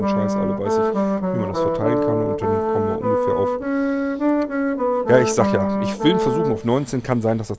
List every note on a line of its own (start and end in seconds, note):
0.00 0.59 G3
0.64 0.93 A3
0.93 1.20 G3
1.20 1.50 F#3
1.52 1.79 E3
1.79 2.39 D3
2.39 2.98 A3
3.01 3.59 B3
3.59 4.18 C#4
4.18 4.47 D4
4.48 4.76 C#4
4.76 5.04 B3
5.04 5.34 A3
5.38 5.97 G3
5.98 6.58 A3